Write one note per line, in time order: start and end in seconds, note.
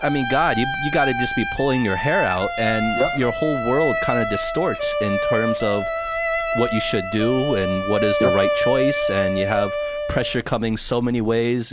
0.00 1.57 G5
1.57 2.37 A5
2.39 3.19 F5
3.20 4.79 E5
4.79 5.59 D5
5.59 7.19 E5
7.19 10.39 D5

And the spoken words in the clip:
I mean, God, you, you got to just be pulling your hair out and your whole world kind of distorts in terms of, what you should do and what is the yep. right choice and you have pressure coming so many ways.